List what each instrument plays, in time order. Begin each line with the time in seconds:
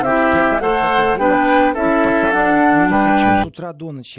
0.00 bassoon C4, clarinet E4, oboe G4, flute E5
0.59 bassoon A3, clarinet A4, oboe C5, flute F#5
1.17 bassoon B3, clarinet D4, oboe B4, flute G5
1.73 bassoon C#4, clarinet E4, oboe A4, flute E5
2.31 clarinet D4, bassoon D4, flute F#5
2.89 bassoon G3, oboe B4, flute G5